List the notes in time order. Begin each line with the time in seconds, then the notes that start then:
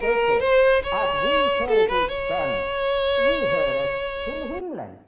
0.00 A#4
0.40 C5
0.83 C#5
1.67 A4
1.88 B4
2.08 C#5